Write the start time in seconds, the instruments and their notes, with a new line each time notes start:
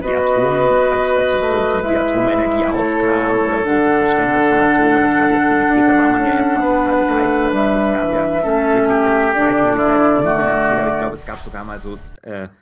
0.00 bassoon B3, clarinet F#4, oboe B4, flute D#5
1.40 bassoon A3
1.81 bassoon G#3, clarinet E4, flute E5
2.72 bassoon A3, oboe A4, flute C#5
3.63 bassoon D3, clarinet D4, flute F#5
5.67 bassoon D4
6.17 bassoon C#4
6.59 bassoon B3, oboe B4
7.08 bassoon A3
7.52 bassoon G3, flute E5
8.02 bassoon E3
8.41 bassoon A3, clarinet C#4, oboe A4
8.88 oboe G4
9.33 bassoon D3, clarinet D4, flute D5
9.76 oboe E4
10.22 clarinet A3, oboe F#4